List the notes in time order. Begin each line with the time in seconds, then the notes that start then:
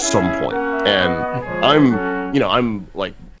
0.00 C#4 E4 G#4 E5
0.46 A#3 C#4 F#4 F#5
0.71 E5
0.93 B3 D#5
1.40 G#3 G#4 C#5
1.47 F3
1.68 B4
1.88 F#3 C#4 F#4 A4